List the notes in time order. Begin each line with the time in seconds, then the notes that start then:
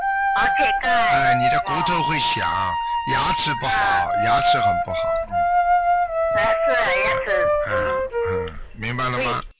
0.00 G5
0.83 F5
1.65 A#5
3.65 G5
4.05 F5
4.86 E5
5.30 F5
6.07 E5
6.85 C5
7.27 D5
7.69 C5
8.11 A#4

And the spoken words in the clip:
而且钙。哎，你的骨头哦。会响，牙齿不好，牙齿很不好，嗯，呃，是啊也是。嗯嗯。嗯，明白了吗？